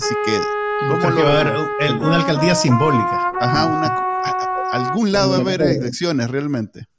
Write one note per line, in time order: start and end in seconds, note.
0.01 2.01 G#4
2.01 2.34 C#4
2.34 2.67 D#4
2.69 3.33 F4
3.33 4.99 F#4